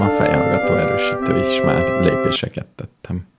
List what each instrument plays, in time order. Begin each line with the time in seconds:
0.00 tuba D4, trombone A4, horn D5, trumpet F5
0.30 tuba C4
0.61 tuba B3, trombone G4
1.19 tuba C4, horn C5, trumpet E5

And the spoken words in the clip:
A fejhallgató erősítő is már lépéseket tettem.